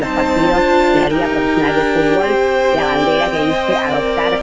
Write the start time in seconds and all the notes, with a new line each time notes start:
0.00 C4 D#4 C5 A5
0.54 D4 F4
1.09 D#4 G4 A#4 G5
1.66 D4
2.21 C4 C5
2.77 D5
3.32 C5 D#5
3.89 A#4 D5